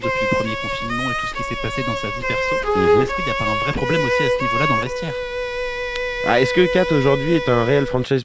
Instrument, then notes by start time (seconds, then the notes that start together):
viola
0.02 C5
0.45 C#5
0.89 D#5
1.35 C#5
2.22 C5
2.63 G#4
3.08 C#5
3.77 B4
4.39 C#5
4.85 B4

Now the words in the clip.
depuis le premier confinement et tout ce qui s'est passé dans sa vie perso. Mhm. Est-ce qu'il n'y a pas un vrai problème aussi à ce niveau-là dans le vestiaire? Ah, Est-ce que Kat aujourd'hui est un réel franchise